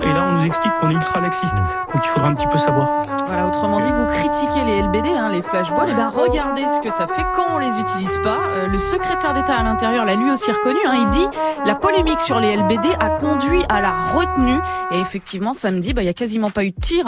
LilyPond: \new Staff \with { instrumentName = "trombone" } { \time 4/4 \tempo 4 = 127 cis'4 e'4 fis'2 | e'4 d'4. cis'8 d'4~ | d'2.~ d'8 e'8 | d'8 cis'8 b8 cis'8 d'8 e'8 fis'4~ |
fis'4 g'2 fis'4~ | fis'2 gis'4 cis'4 | dis'8 cis'8 dis'8 e'8 fis'8 dis'8 e'8 dis'8 | cis'4 fis'2. | }